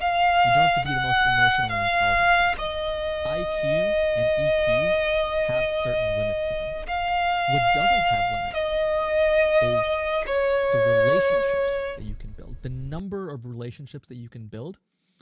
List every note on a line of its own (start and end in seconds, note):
0.00 0.85 F5
0.85 1.69 F#5
1.69 2.54 F5
2.58 6.86 D#5
6.86 8.53 F5
8.53 10.24 D#5
10.26 11.97 C#5